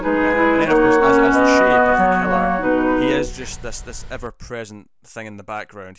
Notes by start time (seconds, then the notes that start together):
0.00 G#3 D#4 G#4 B4
0.34 E4
0.65 A#3 D#4 F#4 C#5
1.01 C#4
1.31 B3 D#5
1.65 B3
1.97 F#3 C#5
2.27 A#3
2.58 B2 D#4 B4